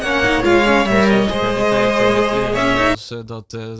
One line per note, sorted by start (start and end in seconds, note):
0.00 0.43 A#3
0.00 0.23 C#4
0.00 1.29 C#5
0.00 0.42 F#5
0.23 0.42 D#4
0.42 0.85 G#3
0.42 0.63 F4
0.42 0.86 F5
0.65 0.86 C#4
0.85 1.26 G3
0.85 1.27 A#4
0.85 1.07 E5
1.09 2.54 D#5
1.27 2.56 G#3
1.27 2.95 G#4
1.27 2.52 C5
2.52 2.77 C#4
2.52 2.94 C#5
2.52 2.95 E5
2.77 2.95 D#4